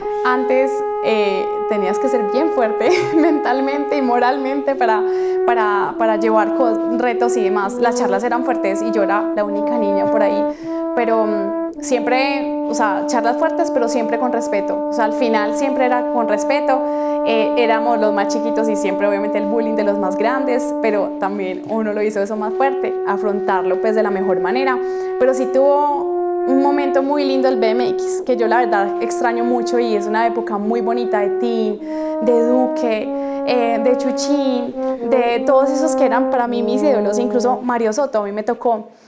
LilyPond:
\new Staff \with { instrumentName = "horn" } { \time 4/4 \tempo 4 = 51 gis'1 | fis'4 e'4 fis'8 b8 e'4 | d'4 e'4 d'2~ | d'1~ |
d'2. fis'4~ | fis'2 f'4 fis'4 | f'2 fis'4 dis'4 | cis'4. c'16 ais16 c'4 gis4 | }